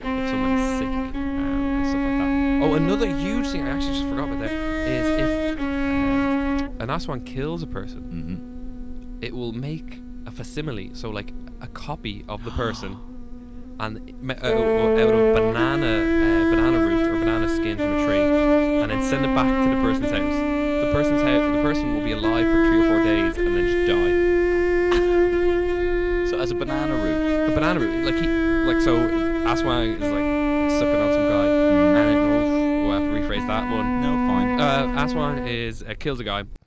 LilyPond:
\new Staff \with { instrumentName = "viola" } { \time 4/4 \tempo 4 = 54 c'4 cis'2. | dis'4 cis'4 b2~ | b1~ | b4 a4 e'2 |
d'4 c'4 d'2 | e'4 f'2. | dis'4 e'2 d'4~ | d'2 b2 | }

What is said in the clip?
if someone is sick and uh, stuff like that. Oh, another huge thing I actually just forgot about there is if um, an aswan kills a person, Mhm. it will make a facsimile, so like a copy of the person. And uh, out of banana uh, banana root or banana skin from a tree, and then send it back to the person's house. The person's house, the person will be alive for three or four days and then just die. So as a banana root, A banana root, like he, like so, Aswang is like sucking on some guy, Mm-hmm. and then oh, oh, I have to rephrase that one. no, fine. Uh, Aswang is uh, kills a guy,